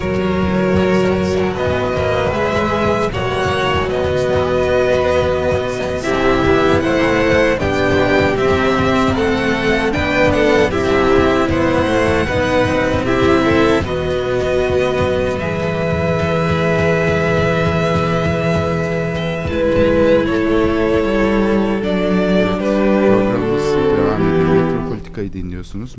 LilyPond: <<
  \new Staff \with { instrumentName = "violin" } { \time 4/4 \tempo 4 = 77 cis''2 dis''4 e''4 | fis''4 dis''2~ dis''8. e''16~ | e''8. fis''4 g''4 e''4 fis''16~ | fis''8. g''8 fis''8 e''4 fis''4~ fis''16~ |
fis''8. e''4 dis''2 e''16~ | e''1~ | e''4 b'4 cis''2 | d''4 b'4 a'4 g'4 | }
  \new Staff \with { instrumentName = "violin" } { \time 4/4 ais'2 b'2 | cis''4 b'2~ b'8. g'16~ | g'8. c''4 g'2 a'16~ | a'8. b'8 a'8 g'4 c''4 b'16~ |
b'8. g'8 a'8 b'2~ b'16~ | b'1~ | b'2 a'2~ | a'4 g'4 fis'4 e'4 | }
  \new Staff \with { instrumentName = "viola" } { \time 4/4 fis'2. gis'4 | fis'2.~ fis'8. e'16~ | e'4.~ e'16 d'4 c'4~ c'16~ | c'8. d'4 e'2 dis'16~ |
dis'8. e'4 fis'2 gis'16~ | gis'1~ | gis'4 e'2. | d'2~ d'8 c'8 b4 | }
  \new Staff \with { instrumentName = "cello" } { \time 4/4 fis2 b8 ais8 gis4 | ais4 b2~ b8. c'16~ | c'16 b8 a4 b4 c'4 a16~ | a8. b4 c'4 b8 a8 b16~ |
b16 c'4. b2 e16~ | e1~ | e4 gis4 a4 g4 | fis4 g4 d4 e4 | }
>>